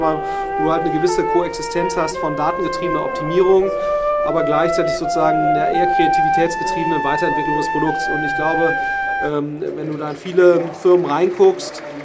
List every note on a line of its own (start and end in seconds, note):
0.00 1.07 G4
1.07 1.41 A4
1.41 2.12 A#4
2.13 3.56 C5
3.60 4.28 D5
4.28 4.99 E5
5.01 5.72 F5
5.72 6.43 G5
6.43 7.85 A5
7.85 9.28 G5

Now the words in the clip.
mal, wo du halt eine gewisse Koexistenz hast von datengetriebener Optimierung aber gleichzeitig sozusagen der eher kreativitätsgetriebenen Weiterentwicklung des Produkts. Und ich glaube, ähm, wenn du da in viele Firmen reinguckst,